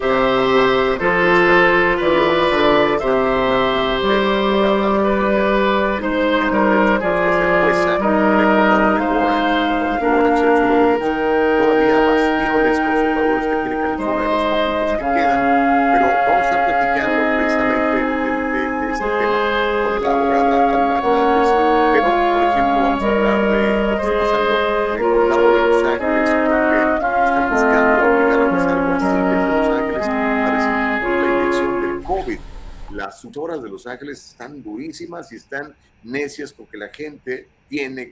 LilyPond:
<<
  \new Staff \with { instrumentName = "flute" } { \time 4/4 \tempo 4 = 60 e''4 c''4 d''4 e''4 | d''2 c''4 d''4 | dis''4 f''2 g''4~ | g''2 dis''4 f''4~ |
f''4 dis''4 gis''2 | f''4 fis''4 f''4 dis''4~ | dis''4 cis''4 dis''4 f''8 dis''8 | cis''4 dis''2 cis''4 | }
  \new Staff \with { instrumentName = "oboe" } { \time 4/4 c''4 a'4 b'4 c''4~ | c''4 b'4 c''8 ais'8 gis'4 | ais'4 c''4 ais'2~ | ais'2 c''4 gis'4~ |
gis'2. c''4 | cis''1 | c''4 ais'4 gis'8 fis'8 f'4~ | f'4 ais'4 gis'2 | }
  \new Staff \with { instrumentName = "clarinet" } { \time 4/4 g'4 f'2 g'4~ | g'2 dis'4 f'4 | dis'2 d'4 dis'4~ | dis'2. cis'4~ |
cis'4 dis'2 gis'4~ | gis'4 cis'8 dis'8 f'8 cis'8 ais'4 | gis'4 f'4 dis'4 cis'8 c'8 | cis'2 c'4 f'4 | }
  \new Staff \with { instrumentName = "bassoon" } { \time 4/4 c4 f4 e8 d8 c4 | g2 gis8 g8 f4 | g4 gis4 ais4 dis4~ | dis2 gis4 cis4 |
cis'4 c'2 gis4 | cis'4 ais4 gis4 g4 | gis4 ais4 c'4 cis'8 a8 | ais8 f8 fis8 dis8 gis4 cis4 | }
>>